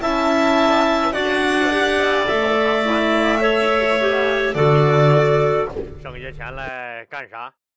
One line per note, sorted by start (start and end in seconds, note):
0.00 1.13 C#4
0.00 1.12 E4
0.00 1.13 E5
0.00 1.12 A5
1.12 2.26 D4
1.12 1.68 F#4
1.12 3.40 D5
1.12 2.25 F#5
1.71 2.26 G4
2.26 4.54 A3
2.26 2.83 A4
2.26 4.54 E5
2.84 3.38 E4
3.38 3.95 A4
3.38 4.54 C#5
4.00 4.55 G4
4.54 5.68 D3
4.54 5.68 F#4
4.54 5.68 A4
4.54 5.67 D5